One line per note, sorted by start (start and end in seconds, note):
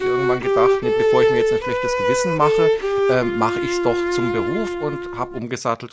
0.00 0.40 F#4
0.42 0.82 G4
0.82 1.60 A4
1.60 2.39 B4
2.39 2.79 A4
2.81 3.20 G4
3.20 5.39 F4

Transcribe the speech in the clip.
ich irgendwann gedacht, nee, bevor ich mir jetzt ein schlechtes Gewissen mache, äh, mache ich es doch zum Beruf und habe umgesattelt